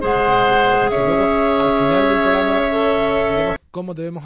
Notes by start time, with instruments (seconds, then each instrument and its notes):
0.00 bassoon G#3, clarinet G#4, oboe C5, flute F#5
0.89 bassoon C#4, oboe C#5, flute E5
2.70 clarinet A4